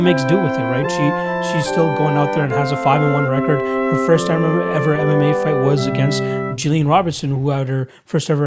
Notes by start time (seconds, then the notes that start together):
0.00 C4 E4 C5 G5
0.81 F3 F4 A5
1.25 E4
1.64 G3 D4 G5
1.85 B4
2.47 A3 C4 A4 F5
2.89 B3
3.29 C4 G4 E5
4.09 F3 A4 D5
4.92 G3 B3 G4
5.75 C3 G3 E5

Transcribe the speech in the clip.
makes do with it, right? She she's still going out there and has a five and one record. Her first ever ever MMA fight was against Jillian Robertson, who had her first ever